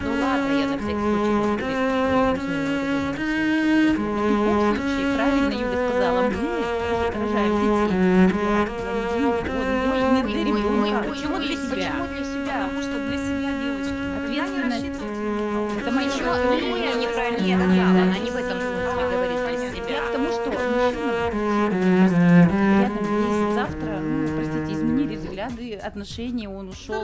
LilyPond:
\new Staff \with { instrumentName = "cello" } { \time 4/4 \tempo 4 = 76 cis'4 gis4 c'4 cis'4 | dis'4 gis4 cis'4 b4 | ais4 gis4 fis8 gis8 ais4 | c'4 gis4 cis'2~ |
cis'2. gis4 | cis'8 b8 ais4 fis4 b4~ | b4 ais4 b8 ais8 gis8 fis8 | f8 g8 gis4 dis2 | }